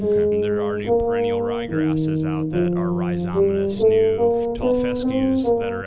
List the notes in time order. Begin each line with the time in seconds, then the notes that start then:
0.00 G#3
0.86 A#3
1.68 D#3
2.53 F3
3.33 G3
3.80 A3
4.17 A#3
4.61 B3
5.02 C4
5.44 A#3